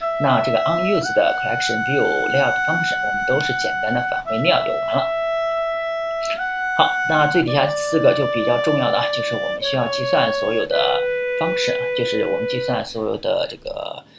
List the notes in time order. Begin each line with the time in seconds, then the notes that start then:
0.00 E5
1.02 F#5
4.24 E5
6.37 F#5
7.46 D5
9.60 C#5
10.69 B4